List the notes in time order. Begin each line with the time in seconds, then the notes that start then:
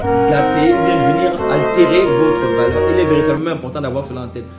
0.00 A#3 C#4 A#4 F#5
0.32 C4 D#4
0.66 C#4 F4 F5
1.35 A3 F#4 C5 D#5
1.72 F4
2.02 A#3 A#4 C#5
2.40 C5
2.70 D#3 F#4 C#5
3.04 D#4